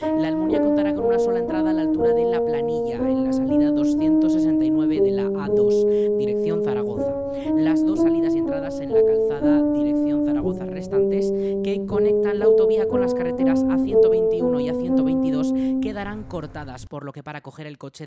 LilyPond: \new Staff \with { instrumentName = "tuba" } { \time 4/4 \tempo 4 = 121 dis'4 d'4 ais4 dis'4 | ais2 c'4 d'4 | dis'2 g4 gis4~ | gis2 cis'4 dis'4 |
e'4 cis'4 a4 d'4~ | d'4 fis4 g2 | gis4 a4 b4 c'4 | a4 b4 c'2 | }